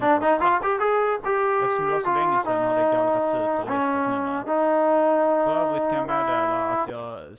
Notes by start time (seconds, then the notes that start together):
0.00 D4
0.21 D#4
0.40 F4
0.62 G4
0.79 G#4
1.24 G4
2.04 F4
2.45 D#4
3.68 C#4
4.46 D#4
6.07 E4